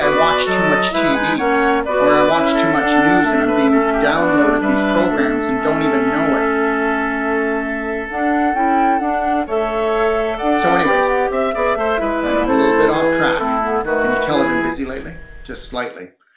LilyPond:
<<
  \new Staff \with { instrumentName = "flute" } { \time 4/4 \tempo 4 = 130 d''4 dis''4 e''8 gis''8 fis''4 | d''4 e''4 fis''4 e''4~ | e''4 d''4 e''2~ | e''1~ |
e''4. fis''4 g''4 fis''8~ | fis''8 e''2 fis''4 g''8 | fis''8 e''2 d''8 c''4 | b'4 a'4 b'2 | }
  \new Staff \with { instrumentName = "oboe" } { \time 4/4 b'4 a'4 b'4 cis''4 | b'4. a'2 b'8 | a'8 g'8 fis'4 b'4 a'4~ | a'1~ |
a'1~ | a'8 cis''2 d''4.~ | d''8 e''8 d''8 c''8 b'4 a'4 | gis'4 e'4 fis'4 gis'4 | }
  \new Staff \with { instrumentName = "clarinet" } { \time 4/4 fis'2 e'8 dis'8 cis'4 | fis'4 e'4 d'2 | cis'4 d'2. | cis'1~ |
cis'4. d'4 e'4 d'8~ | d'8 a'2. g'8~ | g'4 gis'8 a'8 e'2~ | e'4 c'8 b8 a4 e'4 | }
  \new Staff \with { instrumentName = "bassoon" } { \time 4/4 b4 fis4 gis4 ais4 | b4 cis'4 d'4 a4~ | a4 b8 a8 g4 a4~ | a1~ |
a4. d'4 cis'4 d'8~ | d'8 a2 d'8 cis'8 b8~ | b8 c'8 b8 a8 gis4 a4 | e4 a4 dis4 e4 | }
>>